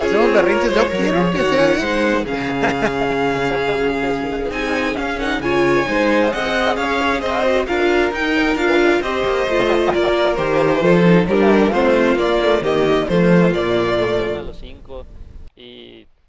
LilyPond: <<
  \new Staff \with { instrumentName = "violin" } { \time 4/4 \tempo 4 = 133 cis''2. fis''4~ | fis''4 f''2.~ | f''2 gis''4 f''8 fis''8 | gis''2 fis''4 f''4 |
dis''4 f''4 g''4 f''4 | dis''2 d''4 c''4~ | c''4 ais'4 c''4 d''4 | dis''4 c''4 d''2 | }
  \new Staff \with { instrumentName = "violin" } { \time 4/4 gis'4 ais'8 c''8 cis''2 | c''4 gis'2.~ | gis'1 | cis''4 c''4 dis''4 cis''4 |
c''4 ais'2. | c''2 ais'2 | a'4 g'4 f'2 | g'4 f'2. | }
  \new Staff \with { instrumentName = "viola" } { \time 4/4 f'2 ais'8 gis'8 fis'8 f'8 | dis'4 cis'2.~ | cis'2 dis'4 cis'8 dis'8 | f'4 dis'4 gis'2~ |
gis'8 fis'8 f'4 dis'4 f'4 | g'4 f'2 g'4 | f'8 dis'8 d'4 c'4 ais8 a8 | ais4 a4 ais4 a4 | }
  \new Staff \with { instrumentName = "cello" } { \time 4/4 cis'8 c'8 ais8 gis8 fis8 f8 dis4 | gis4 cis2.~ | cis2 c'4 cis'4 | cis4 gis4 c'4 cis'4 |
c'4 d'4 dis'4 d'4 | c'8 ais8 a4 ais4 dis4 | f4 g4 a4 ais4 | dis4 f4 ais,2 | }
>>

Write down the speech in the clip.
Hacemos berrinches, yo quiero sí. que sea esto. Exactamente, es una, Sí. es una relación, este, a veces está más complicada que con, con la esposa, pero digo, la verdad, este, pues es algo que nos apasiona a los cinco y